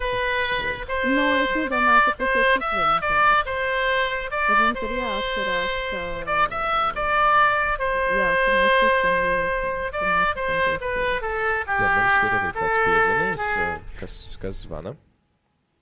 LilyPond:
\new Staff \with { instrumentName = "oboe" } { \time 4/4 \tempo 4 = 139 b'2 c''2 | d''4 c''4 e''4 d''4 | c''2 d''4 c''4~ | c''2~ c''8 d''8 e''4 |
d''2 c''2~ | c''2. d''4 | c''4 b'4 a'4 g'4~ | g'4 a'2 gis'4 | }